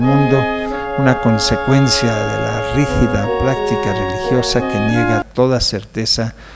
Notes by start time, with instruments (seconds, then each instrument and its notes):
0.00 tuba C4, saxophone G#4, clarinet D#5, oboe G#5
0.69 tuba C#4, clarinet C#5, oboe F5
2.87 tuba B3
3.22 tuba A#3, saxophone F#4, oboe A#5
3.54 tuba G#3
3.89 tuba F#3
4.23 tuba A#3
4.54 tuba C4, clarinet D#5, oboe G#5
4.87 tuba D4, saxophone F4, clarinet F5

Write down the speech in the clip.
mundo, una consecuencia de la rígida práctica religiosa que niega toda certeza